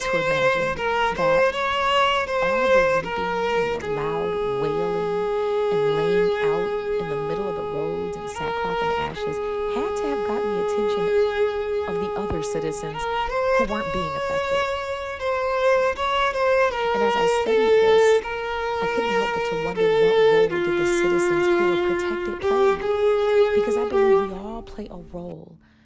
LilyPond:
\new Staff \with { instrumentName = "violin" } { \time 4/4 \tempo 4 = 79 c''4 ais'8 c''8 cis''4 c''4 | ais'4 gis'2.~ | gis'2. ais'4 | gis'1~ |
gis'4 ais'8 c''8 cis''2 | c''4 cis''8 c''8 ais'4 a'4 | ais'2 a'4 f'4~ | f'4. g'8 gis'4. g'8 | }